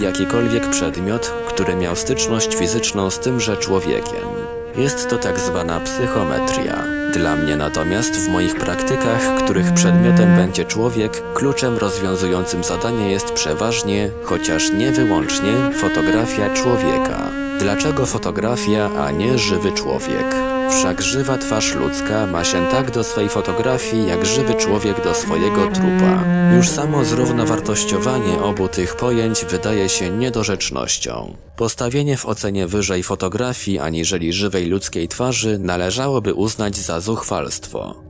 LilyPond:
\new Staff \with { instrumentName = "cello" } { \time 4/4 \tempo 4 = 63 cis'4 ais4 a4 ais4~ | ais4 b4 c'4 d'4 | dis'4 c'4 f4 ais4~ | ais2. dis'4 |
cis'8 dis'8 c'4 cis'4 gis4~ | gis4 c'4 cis'4. c'8 | ais4 a4 ais8 gis8 fis8 f8 | dis4 gis4 ais2 | }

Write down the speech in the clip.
jakikolwiek przedmiot, który miał styczność fizyczną z tymże człowiekiem. Jest to tak zwana psychometria. Dla mnie natomiast w moich praktykach, których przedmiotem będzie człowiek, kluczem rozwiązującym zadanie jest przeważnie, chociaż nie wyłącznie, fotografia człowieka. Dlaczego fotografia, a nie żywy człowiek? Wszak żywa twarz ludzka ma się tak do swej fotografii, jak żywy człowiek do swojego trupa. Już samo zrównowartościowanie obu tych pojęć wydaje się niedorzecznością. Postawienie w ocenie wyżej fotografii aniżeli żywej ludzkiej twarzy należałoby uznać za zuchwalstwo.